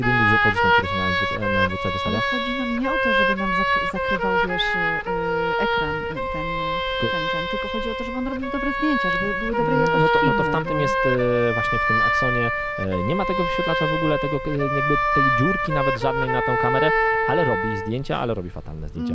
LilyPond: \new Staff \with { instrumentName = "oboe" } { \time 4/4 \tempo 4 = 107 gis'4 ais'8 cis''4 c''8 cis''4~ | cis''4 c''4 cis''4 c''8 ais'8 | gis'4 ais'2 c''4~ | c''2. cis''4~ |
cis''4 ais'2 c''4 | d''2. c''4~ | c''2 d''2 | c''8 ais'8 a'2. | }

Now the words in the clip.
jedyny duży producent, który się na MWC, na MWC Ale wystawia. chodzi nam nie o to, żeby nam zak- zakrywał, wiesz, y, y, ekran y, ten, Tylko- ten, ten, tylko chodzi o to, żeby on robił dobre zdjęcia, żeby były dobrej No- jakości no to, filmy. no to w tamtym no. jest właśnie w tym Axonie e, nie ma tego wyświetlacza w ogóle, tego jakby tej dziurki nawet żadnej na tę kamerę, ale robi zdjęcia, ale robi fatalne zdjęcia.